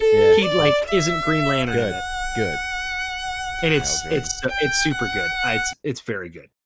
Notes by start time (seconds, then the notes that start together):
0.00 A4
0.41 D5
0.87 E5
1.66 F#5
4.49 G5
4.90 F#5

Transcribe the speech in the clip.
Yeah. He like isn't Green Lantern Good. in it, Good. and it's it's it's super good. I, it's it's very good.